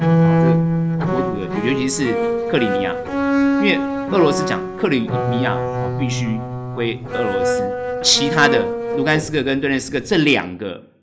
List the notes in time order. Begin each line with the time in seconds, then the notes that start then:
0.00 E3
1.04 F#3
1.53 G#3
2.04 A#3
2.55 B3
3.06 C#4
4.08 F#3
5.09 B2
7.11 B3
8.13 A#3